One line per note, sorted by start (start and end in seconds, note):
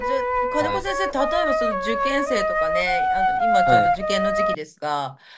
0.00 0.84 B4
0.84 1.12 C#5
1.16 1.71 D#5
1.71 2.26 C#5
2.26 2.82 D#5
2.84 3.39 F#5
3.39 3.96 F5
3.98 4.55 D#5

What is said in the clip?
じゃ、金はい。子先生、例えばその受験生とかね、あの、今ちょうはい。ど受験の時期ですが、